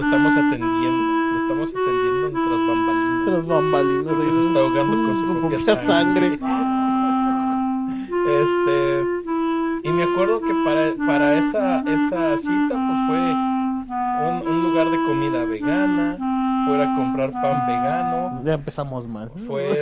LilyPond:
\new Staff \with { instrumentName = "clarinet" } { \time 4/4 \tempo 4 = 104 d'4 e'2 fis'4 | e'2 fis'4 e'4~ | e'2 d'4 c'4~ | c'2 f'2 |
e'4 f'4 e'4 d'4 | c'8 d'8 e'8 d'8 c'2 | b4 e'2 d'4 | c'2 b2 | }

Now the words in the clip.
estamos atendiendo, lo estamos atendiendo en tras bambalinas. Las bambalinas Porque ahí. se está ahogando Mm, con su, propia, sangre. este, y me acuerdo que para, para esa, esa cita, pues fue un, un lugar de comida vegana, fue ir a comprar pan vegano, Ya empezamos mal. fue